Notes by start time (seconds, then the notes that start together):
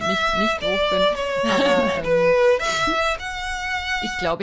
0.00 E5
0.61 D5
1.15 C#5
2.03 B4
2.59 E5
3.19 F#5